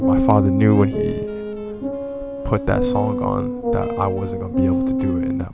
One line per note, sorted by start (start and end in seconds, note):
0.00 0.91 C4
0.91 1.81 G#3
1.81 2.72 C#4
2.72 3.62 B3
3.62 4.53 A#3
4.53 5.44 C4